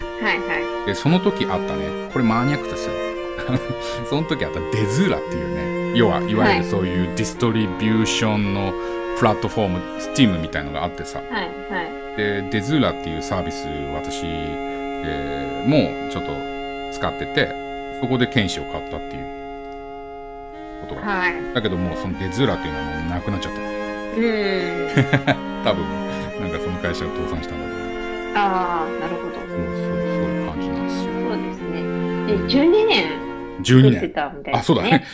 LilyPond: <<
  \new Staff \with { instrumentName = "violin" } { \time 4/4 \tempo 4 = 57 d''4 dis''4 f''8 dis''8 d''4 | c''2. ais'4 | cis''4 dis''4 f''2~ | f''1~ |
f''1~ | f''4 g''4 gis''4 f''4 | dis''2 f''4 cis''4 | c''4 ais'4 a'4 ais'4 | }
  \new Staff \with { instrumentName = "violin" } { \time 4/4 ais'2 c''4. ais'8~ | ais'2 a'4 f'4 | ais'4. gis'2~ gis'8~ | gis'1~ |
gis'1~ | gis'4 ais'4 c''4 gis'4 | ais'4 gis'8 fis'8 f'2~ | f'8 dis'8 cis'8 dis'8 f'2 | }
  \new Staff \with { instrumentName = "viola" } { \time 4/4 f'4 g'4 f'2 | g'4 f'4. dis'8 cis'4 | f'4 dis'4 cis'2~ | cis'1~ |
cis'2.~ cis'8 dis'8 | f'8 dis'8 cis'4 dis'4 cis'4~ | cis'4 c'2 ais4 | a4 ais4 c'4 cis'4 | }
  \new Staff \with { instrumentName = "cello" } { \time 4/4 ais4 g4 a4 ais4 | dis4 f2 ais,4 | ais4 c'4 cis'2 | cis1~ |
cis1 | cis'8 c'8 ais4 gis4 cis'4 | g4 gis4 a4 ais4 | f4 fis4 f4 ais,4 | }
>>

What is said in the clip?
はいはい。で、その時あったね、これマニアックですよ。その時あったデズーラっていうね、要は、いわゆはいるそういうディストリビューションの プラットフォーム、Steam みたいのがあってさ、はいはい。で、デズーラっていうサービス、私、えーもうちょっと使ってて、そこで剣士を買ったっていうことが。はい。だけどもうそのデズーラっていうのはもうなくなっちゃった。うん。多分、なんかその会社が倒産したんだと思う。ああ、なるほど。そうそう、そういう感じなんですよ。そうですね。で、うん12年 12作って年。た。あ、そうだね。